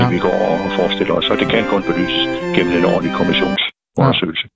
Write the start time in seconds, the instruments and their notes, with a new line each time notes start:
0.00 cello G3, viola D4, violin B4 G5
1.18 viola C4, cello C4, violin G4 E5
1.52 viola D4, violin F5
1.80 cello C3, viola E4, violin C5 G5
2.40 cello F3, viola F4, violin A5
2.70 violin D5
2.98 cello G3, viola C4, violin D#5 G5
3.31 violin D5